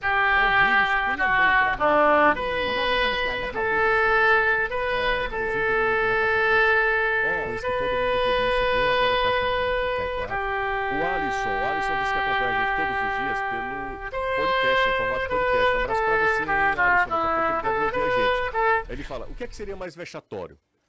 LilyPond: \new Staff \with { instrumentName = "oboe" } { \time 4/4 \tempo 4 = 102 g'2 fis'4 d'4 | b'2 a'2 | b'4 a'2.~ | a'4 b'2.~ |
b'4. g'2~ g'8~ | g'1 | c''2 b'4 a'4 | g'8 f'8 e'4 a'8 b'4 a'8 | }